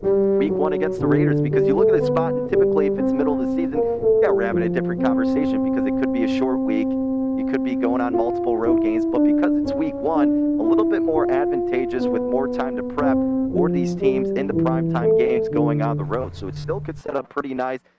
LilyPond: \new Staff \with { instrumentName = "tuba" } { \time 4/4 \tempo 4 = 120 g4 fis4 d4 g8 a8 | b4 g4 c'4. ais8 | a8 g8 f4 c'2~ | c'1~ |
c'16 f'4 e'4 d'4 cis'8.~ | cis'16 d'4 e'4 f'4.~ f'16 | b2 c'4 f4 | g4 e4 a4 d4 | }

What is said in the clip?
week one against the Raiders because you look at the spot, and typically if it's middle of the season, yeah, we're having a different conversation because it could be a short week. You could be going on multiple road games, but because it's week one, a little bit more advantageous with more time to prep for these teams in the primetime games going on the road. So it still could set up pretty nice